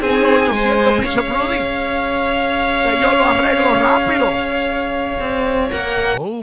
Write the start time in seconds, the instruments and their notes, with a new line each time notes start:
0.00 cello C4, viola D#4, violin G#4 G#5
0.50 cello G#3, viola G#4, violin C5
1.02 cello C#4, violin C#5 F5
5.19 cello C4
5.69 cello A#3, viola A#4, violin F#5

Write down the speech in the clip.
1-800 Bishop Rudy, que yo lo arreglo rápido. Qué show,